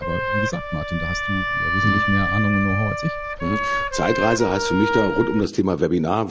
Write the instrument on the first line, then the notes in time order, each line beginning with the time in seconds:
oboe
0.00 C5
0.52 D5
3.39 C#5
3.91 C5
4.38 A#4